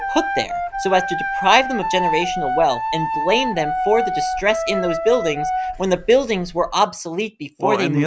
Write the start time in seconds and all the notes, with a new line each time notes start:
0.00 G5
0.48 F5
0.71 G5
1.80 A5
2.22 F#5
2.68 A5
3.53 F#5
4.45 E5
5.32 F#5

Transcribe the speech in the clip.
put there so as to deprive them of generational wealth and blame them for the distress in those buildings when the buildings were obsolete before well, they and moved the